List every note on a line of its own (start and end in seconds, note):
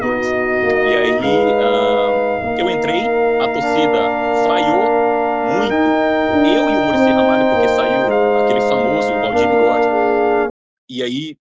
0.00 0.61 B3
0.00 3.60 D#4
0.00 1.22 F#4
0.00 1.20 D#5
0.63 1.21 A#3
1.21 2.41 G#3
1.21 2.40 B4
1.21 5.69 F5
2.40 5.69 A#3
2.40 6.90 A#4
3.60 5.70 D4
5.69 6.29 D#4
5.69 9.30 D#4
5.69 8.09 G5
6.32 6.92 D4
6.91 7.53 C4
6.91 9.30 C5
7.53 8.06 A#3
8.06 9.26 G#3
8.06 10.50 F5
9.31 10.50 A#3
9.31 10.50 D4
9.31 9.89 A#4
9.89 10.49 G#4